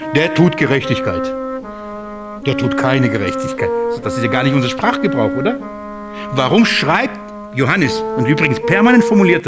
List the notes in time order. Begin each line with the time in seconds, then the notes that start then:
0.00 D#4
0.81 C4
1.61 G#3
2.41 C#4
3.20 C4
3.57 A#3
4.01 C4
4.80 C#4
5.59 G#3
7.81 A3
8.60 A#3